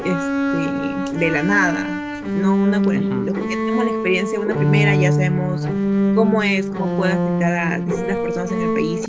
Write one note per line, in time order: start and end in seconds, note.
0.00 1.13 C#4
1.14 2.23 D4
2.23 3.36 G3
3.39 4.52 A3
4.54 5.67 D3
5.67 6.77 G3
6.77 7.90 F3
7.94 8.48 A#3
8.48 9.05 A3